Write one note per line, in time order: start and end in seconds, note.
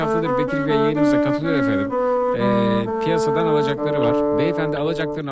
0.00 0.22 A3
0.23 0.46 B3
0.46 0.68 C#4
0.68 0.91 A3
0.93 1.41 D4
1.42 1.89 C#4
1.89 2.36 B3
2.38 2.84 G3
2.84 3.75 A3
3.75 5.17 D3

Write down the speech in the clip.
haftadır Bekir Bey yayınımıza katılıyor efendim. Ee, piyasadan alacakları var. Beyefendi alacaklarını